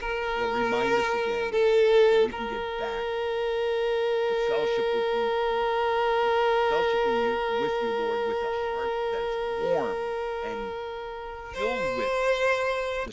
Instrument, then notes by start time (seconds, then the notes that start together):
violin
0.00 A#4
1.51 A4
2.31 A#4
11.53 C5